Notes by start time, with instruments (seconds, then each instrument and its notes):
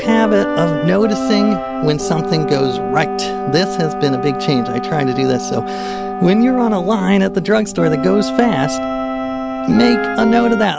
0.00 tuba B3, clarinet D4 D5, oboe G4
0.97 tuba C4, clarinet C4 E5
1.94 tuba G3, clarinet B3 D5
7.76 tuba C4, clarinet C4 E5
9.69 tuba G#3, oboe G#4, clarinet F5
10.16 tuba G3, oboe A#4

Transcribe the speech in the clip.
habit of noticing when something goes right. This has been a big change. I try to do this. So when you're on a line at the drugstore that goes fast, make a note of that.